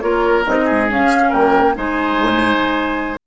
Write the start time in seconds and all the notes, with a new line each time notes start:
0.00 A#3 F4 A#4 C#5
0.44 C4 D#4 D#5
0.65 G#4
0.88 C#4 F5
1.29 A#3 A#4 G5
1.75 G#3 D#4 C5 G#5